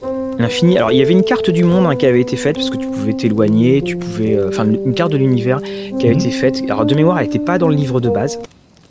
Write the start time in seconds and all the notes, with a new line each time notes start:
0.02 C4
0.41 B3
0.85 A3
1.70 B3
2.54 C4
3.35 E3
3.81 F3
4.26 G3
5.91 C4
6.76 D4
7.59 C4
8.04 A#3